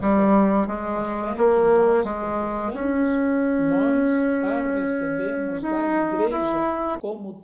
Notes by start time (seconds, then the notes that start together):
0.01 G3
0.67 G#3
1.37 A#3
2.04 G#3
2.73 C#4
5.62 D#4
6.30 E4